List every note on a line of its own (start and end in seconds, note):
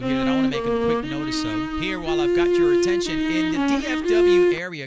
0.01 0.52 C4
0.52 1.03 A#3
1.03 2.04 D#4
2.06 3.05 F4
3.05 3.55 D#4
3.55 3.80 C#4
3.81 4.04 D#4
4.04 4.54 F4